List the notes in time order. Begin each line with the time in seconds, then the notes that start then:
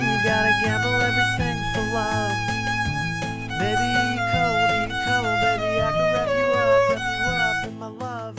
0.00 G#5
0.69 F#5
1.39 G#5
3.49 F#5
4.16 F5
4.89 F#5
5.23 F5
5.58 D#5
6.26 C#5
6.96 F#5